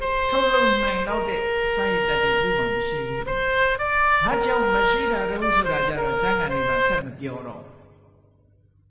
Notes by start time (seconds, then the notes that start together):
0.00 C5
1.09 A#4
3.26 C5
3.78 D5
4.30 A#4
5.41 D5
5.64 C5
5.97 A#4
6.49 C5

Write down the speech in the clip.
ထုတ်လုံနိုင်တော့တဲ့စွမ်းရည်တတ်တွေသူ့မှာမရှိဘူး။ဘာကြောင့်မရှိတာတုံးဆိုတာကြတော့ကျမ်းဂန်တွေမှာဆက်မပြောတော့။